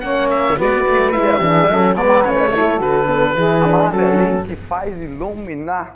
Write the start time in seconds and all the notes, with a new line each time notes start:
0.00 A#3 C#4 C#5 F#5
0.30 E5
0.57 B3 F#4 B4 D5
0.86 A3
1.11 G#3 E4 E5
1.40 E3 D4 G#4
1.69 F#3 C#4 A4
1.95 G#3 B3 B4 D5
2.23 A3 C#4 C#5
2.54 E4 A4
2.78 D3 F#4 B4
3.07 B3
3.34 E3 E4 G#4
3.63 D4
3.90 F#3 C#4 F#4 A4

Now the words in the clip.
Sorriso que brilha o céu amarelinho, amarelinho que faz iluminar